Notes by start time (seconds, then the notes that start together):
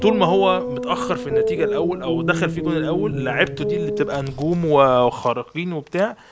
0.00 B3
1.29 A3
1.56 G#3
1.81 F#3
2.04 E3
2.56 D#3
3.10 C#3
3.58 G#3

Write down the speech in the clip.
طول ما هو متأخر في النتيجة الأول أو دخل في جون الأول لعيبته دي اللي بتبقى نجوم وخارقين وبتاع